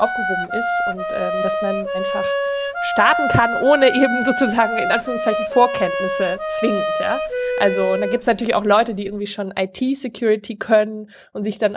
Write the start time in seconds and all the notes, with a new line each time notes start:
0.00 F#5
0.48 F5
0.95 D#5
1.84 C#5
2.73 F5
3.63 F#5
4.57 F5
5.04 D#5
5.50 C#5
6.38 D#5
7.29 B4